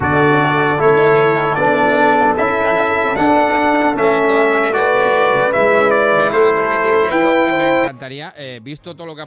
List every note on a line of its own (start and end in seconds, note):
0.00 0.78 D3
0.00 0.78 F#4
0.00 4.73 A4
0.00 0.81 D5
0.78 1.57 A3
0.78 1.57 E4
0.78 1.54 C#5
1.54 2.36 B3
1.54 2.37 D4
1.54 2.33 D5
2.37 3.17 C#4
2.37 3.16 E4
2.37 3.16 E5
3.16 3.95 D4
3.16 3.94 D4
3.16 3.95 F#5
3.94 5.53 A3
3.94 4.73 C#4
3.94 4.73 E5
4.73 5.51 F#4
4.73 6.34 B4
4.73 5.52 D5
5.52 6.31 G#3
5.52 7.88 E4
5.52 5.90 E5
5.90 6.30 D5
6.31 7.10 A3
6.31 7.09 A4
6.31 7.11 C5
7.09 7.88 E4
7.09 7.49 B4
7.09 7.88 G5
7.50 7.88 C5